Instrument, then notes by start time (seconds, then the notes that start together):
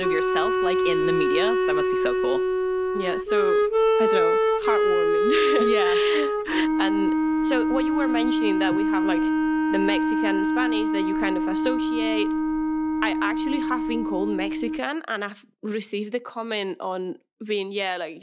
clarinet
0.00 F#4
3.26 G#4
3.69 A4
4.61 G#4
6.46 D#4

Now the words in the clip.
of yourself like in the media. That must be so cool. Yeah so i don't know heartwarming. Yeah. And So what you were mentioning that we have like the Mexican Spanish that you kind of associate. I actually have been called Mexican and I've received the comment on being, yeah, like